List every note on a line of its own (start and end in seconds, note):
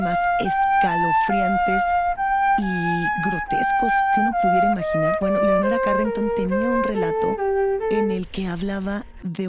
0.00 0.43 F5
0.44 0.87 G5
0.87 1.28 A5
1.28 2.15 F5
2.16 2.59 G5
2.61 3.47 G#5
3.47 4.31 G5
4.31 4.75 F5
4.77 5.21 D#5
5.21 5.62 D5
5.62 6.04 C5
6.04 6.47 A#4
6.50 6.93 C5
6.93 7.36 A4
7.36 7.79 G4
7.79 8.22 A4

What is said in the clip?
más escalofriantes y grotescos que uno pudiera imaginar. Bueno, Leonora Carrington tenía un relato en el que hablaba de